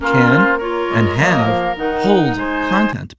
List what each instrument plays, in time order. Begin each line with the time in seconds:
0.00 bassoon A#3, clarinet C#4, oboe F4, flute A#4
0.29 flute C5
0.57 clarinet F4, oboe A#4, flute C#5
0.89 bassoon G#3
1.17 bassoon F#3, clarinet A#3, flute D#5
1.44 bassoon F3, flute F5
1.76 bassoon D#3, clarinet D#4, flute F#5
2.35 bassoon G#3, oboe C5, flute G#5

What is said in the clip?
can and have pulled content,